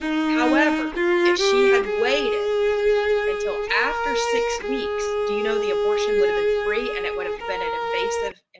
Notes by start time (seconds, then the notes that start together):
0.00 D#4
0.95 F4
1.38 G4
1.85 G#4
3.68 A#4
4.62 G#4
7.39 A#4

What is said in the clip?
However, if she had waited until after six weeks, do you know the abortion would have been free and it would have been an invasive